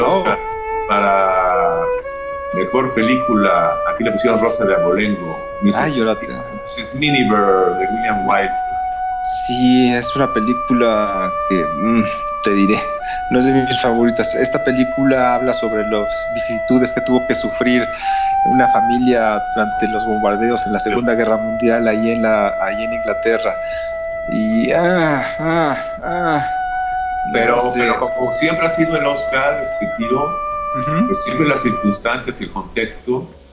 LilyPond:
\new Staff \with { instrumentName = "flute" } { \time 4/4 \tempo 4 = 60 a'4. b'8 cis''4 d''4 | e''8 d''8 cis''2 fis''4~ | fis''2 d''2~ | d''4 fis''4 e''2~ |
e''2 g''4 fis''4~ | fis''4 e''2.~ | e''2 fis''2 | e''2 d''2 | }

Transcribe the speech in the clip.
Oscar para Mejor película, aquí le pusieron Rosa de Abolengo. Mrs. Mrs. Miniver de William White. Sí, es una película que mm, te diré, no es de mis favoritas. Esta película habla sobre las vicisitudes que tuvo que sufrir una familia durante los bombardeos en la Segunda Guerra Mundial ahí en, la, ahí en Inglaterra. Y ah, ah, ah, pero, pero como siempre ha sido el Oscar, este tiro, pues siempre las circunstancias y el contexto